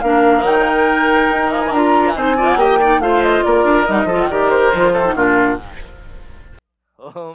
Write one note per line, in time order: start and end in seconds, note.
0.00 0.42 A#3
0.00 0.43 D4
0.00 2.15 A#4
0.00 0.43 F5
0.42 1.27 D#3
0.42 1.71 D#4
0.42 1.52 G5
1.31 1.71 D#4
1.53 1.71 G#5
1.71 2.13 D4
1.71 2.15 F4
1.71 2.14 A#5
2.15 2.55 C4
2.15 2.36 D#4
2.15 2.36 C5
2.15 2.58 G#5
2.36 2.58 F4
2.36 2.58 D5
2.55 2.98 A#3
2.55 2.79 G4
2.55 2.79 D#5
2.55 3.01 G5
2.79 3.01 D#4
2.79 3.00 D5
2.98 3.41 A3
2.98 3.87 F4
2.98 3.44 C5
2.98 3.22 F5
3.22 3.43 D#5
3.43 3.63 A#3
3.43 4.07 A#4
3.43 3.85 D5
3.63 3.85 D4
3.85 4.04 G3
3.85 4.08 D#4
3.85 4.28 D#5
4.04 4.26 F3
4.04 4.30 F4
4.04 4.28 A4
4.29 4.72 D#3
4.29 4.73 G4
4.29 4.92 A#4
4.29 4.49 D5
4.49 5.14 C5
4.73 5.14 F3
4.73 5.05 F4
4.92 5.14 A4
5.05 5.15 D#4
5.14 5.57 A#2
5.14 5.58 D4
5.14 5.58 F4
5.14 5.59 A#4